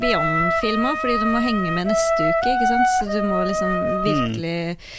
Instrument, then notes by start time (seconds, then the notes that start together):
flute
0.00 E5
0.61 D#5
1.84 E5
2.41 F#5
3.05 D#5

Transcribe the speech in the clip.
beyond film òg, fordi du må henge med neste uke. ikke sant? Så du må liksom virkelig,